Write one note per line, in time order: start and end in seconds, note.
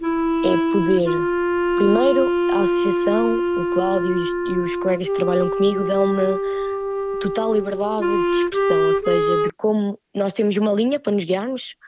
0.00 1.00 E4
1.03 5.00 F4
5.00 7.99 G4
7.99 8.49 F4
8.51 9.01 G4
9.01 9.50 G#4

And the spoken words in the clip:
é poder. Primeiro, a associação, o Cláudio e os, e os colegas que trabalham comigo dão-me total liberdade de expressão, ou seja, de como nós temos uma linha para nos guiarmos,